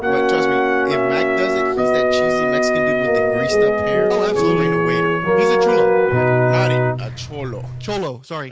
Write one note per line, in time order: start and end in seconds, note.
0.00 1.74 A#3
0.00 1.76 C#4
0.00 3.47 F#4
0.00 0.88 F#5
0.89 1.76 E5
1.76 3.05 B3
1.76 5.23 B3
1.76 4.34 D#5
3.05 3.48 A#3
3.47 3.92 G#3
3.47 5.21 G#4
3.92 4.35 F#3
4.34 5.23 E3
4.34 5.65 C#5
5.23 6.10 F#3
5.23 6.10 A#3
5.23 6.97 F#4
5.66 6.97 B4
6.11 6.98 B2
6.11 6.98 D#4